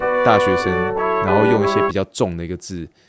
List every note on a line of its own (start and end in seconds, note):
0.00 0.63 B3
0.00 0.96 F#4
0.00 0.64 B4
0.00 0.95 D5
0.64 1.27 F#3
0.64 1.28 A4
0.96 1.28 E4
0.96 1.26 C#5
1.26 1.91 G3
1.26 1.60 D4
1.26 1.91 G4
1.26 1.58 B4
1.61 1.91 E4
1.61 1.91 C#5